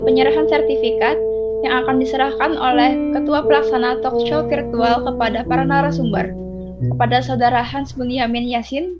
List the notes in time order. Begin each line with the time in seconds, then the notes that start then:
0.00 A3
2.69 D4
3.42 A3
4.09 A#3
4.77 B3
5.46 E3
6.13 F#3
6.79 B2